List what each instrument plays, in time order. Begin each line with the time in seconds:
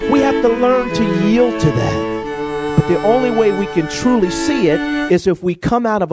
0.00 cello A3, viola C#4, violin E4 A4
0.43 cello G#3, viola B3, violin B4
0.69 violin F#4
0.88 cello E3, viola E4, violin G#4
1.32 cello A3, violin A4 C#5
1.78 cello A2
2.22 cello D3, viola D4, violin F#5
3.76 cello D4
4.22 cello C#4, viola E4, violin A5
4.65 viola D4, cello D4, violin F#5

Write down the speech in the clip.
We have to learn to yield to that. But the only way we can truly see it is if we come out of